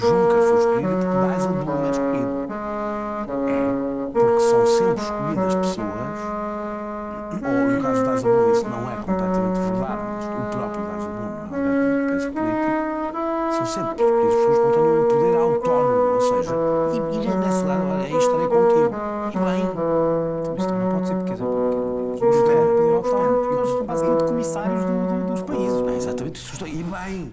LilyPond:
\new Staff \with { instrumentName = "bassoon" } { \time 4/4 \tempo 4 = 73 ais4 fis4 cis4 gis4 | cis4 ais4 gis8 fis8 gis4~ | gis4 cis'8 c'8 ais8 gis8 fis4 | gis2 cis'4 dis'4 |
e'4 ais2 b4 | e4 fis4 b8 ais8 gis8 fis8 | e4 fis4 b,4 ais4 | b4 e4 fis4 b,4 | }